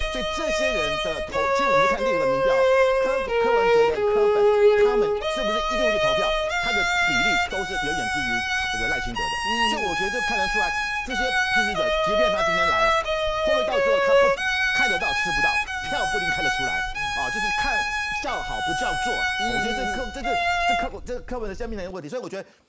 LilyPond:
\new Staff \with { instrumentName = "violin" } { \time 4/4 \tempo 4 = 92 dis''2 cis''4 c''4~ | c''4 ais'4 gis'2 | dis''2 f''4. fis''8~ | fis''2 ais''4 gis''4~ |
gis''4 fis''4 dis''4 e''4 | dis''4 cis''4 fis''4 gis''4 | fis''2 gis''2 | fis''2. f''4 | }